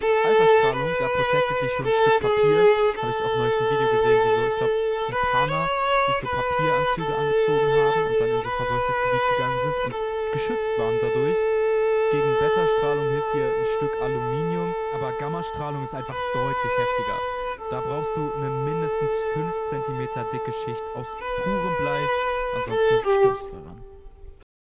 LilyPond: \new Staff \with { instrumentName = "violin" } { \time 4/4 \tempo 4 = 82 a'4 b'4. a'8 gis'4 | a'2. b'8 cis''8~ | cis''8 b'4 a'2 b'8~ | b'4. a'2~ a'8~ |
a'1~ | a'2 b'2 | a'1~ | a'4 b'2 a'8 g'8 | }